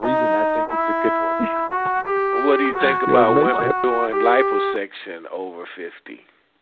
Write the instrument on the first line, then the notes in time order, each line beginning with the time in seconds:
trombone
0.03 D#4
0.69 E4
1.71 F#4
2.05 G4
2.73 F#4
4.11 G4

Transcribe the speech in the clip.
reason. I think it's a good one. what do you think about women doing liposuction over fifty?